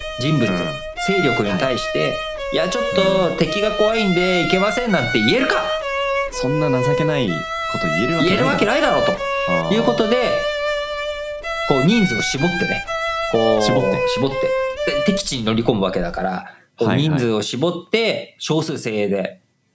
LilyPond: \new Staff \with { instrumentName = "violin" } { \time 4/4 \tempo 4 = 126 dis''2 f''4 dis''4~ | dis''4 cis''2~ cis''16 dis''8.~ | dis''16 f''2 fis''4 dis''8.~ | dis''16 cis''4 b'2 e''8.~ |
e''2~ e''16 d''4 cis''8.~ | cis''16 d''2.~ d''8. | e''4 fis''4 g''4 e''4 | d''8 c''8 b'4 c''4 d''4 | }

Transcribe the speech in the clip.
人物、うん勢力に対して、い、や、ちょっと敵が怖いんでいけませんなんて言えるか？そんな情けないこと言えるわけない言えるわけいないだろうとということで、こう人数を絞ってね、こう、絞って。絞って。で敵地に乗り込むわけだから、こう人数を絞って少数精鋭で